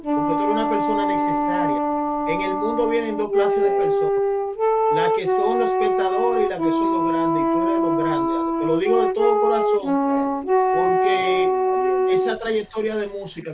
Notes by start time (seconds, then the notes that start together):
0.00 D4
3.26 G4
4.55 A4
5.20 F#4
6.54 E4
8.81 F#4
9.13 G#4
9.79 C#4
10.43 F#4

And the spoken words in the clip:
porque tú eres una persona necesaria. En el mundo vienen dos clases de personas la que son los espectadores y la que son los grandes, y tú eres los grandes, Te lo digo de todo corazón, porque esa trayectoria de música